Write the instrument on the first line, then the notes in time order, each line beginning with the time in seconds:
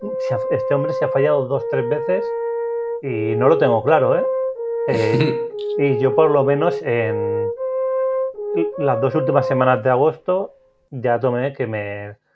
horn
0.00 C5
1.51 A#4
3.03 G#4
3.80 C5
4.55 A#4
5.50 G#4
6.85 A#4
7.56 C5
8.34 G#4
8.72 C#5
9.10 C5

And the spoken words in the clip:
este hombre se ha fallado dos, tres veces y no lo tengo claro, ¿eh? Eh y yo por lo menos en las dos últimas semanas de agosto ya tomé que me,